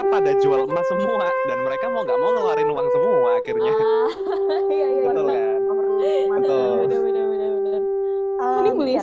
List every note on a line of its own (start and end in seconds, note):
0.00 0.68 G4
0.69 2.06 C5
2.06 2.40 B4
2.40 2.74 A4
2.75 3.44 B4
3.45 4.14 A4
4.16 8.97 G4